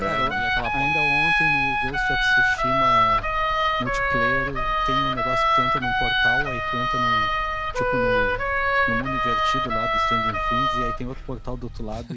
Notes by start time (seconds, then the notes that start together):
0.00 E5
0.30 F#5
0.63 G#5
1.92 F#5
2.57 E5
3.22 D#5
3.85 C#5
4.54 D#5
5.16 E5
5.81 F#5
6.45 D#5
7.74 B4
8.38 C#5
9.04 D#5
9.68 E5
10.33 D#5